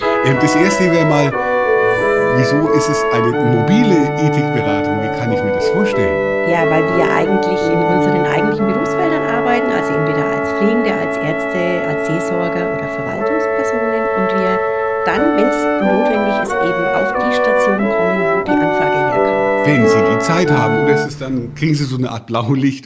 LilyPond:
<<
  \new Staff \with { instrumentName = "trumpet" } { \time 4/4 \tempo 4 = 91 e''2 d''2 | cis''4 fis''2.~ | fis''4 e''2 fis''4~ | fis''4 e''2.~ |
e''1~ | e''2. fis''4 | g''4 fis''4 d''4 e''4 | fis''4 e''2 fis''4 | }
  \new Staff \with { instrumentName = "horn" } { \time 4/4 b'4. ais'8 b'2 | a'1 | b'2 a'2~ | a'1~ |
a'1 | cis''2. d''4~ | d''4 cis''4 b'4 a'8 g'8 | fis'4 b'4 a'2 | }
  \new Staff \with { instrumentName = "trombone" } { \time 4/4 gis'8 fis'8 e'4 fis'4 e'4~ | e'4 d'2.~ | d'2 cis'4 d'4~ | d'4 cis'2.~ |
cis'1 | a'1 | d'8 e'8 fis'2 e'4 | d'2 cis'4 a4 | }
  \new Staff \with { instrumentName = "tuba" } { \time 4/4 e'8 dis'8 cis'4 b8 a8 gis4 | a4 d2 d'8 cis'8 | b8 a8 g4 a8 g8 fis8 e8 | d4 a2.~ |
a1~ | a2. d'4 | b4 ais4 b4 cis'4 | d'4 g4 a4 d4 | }
>>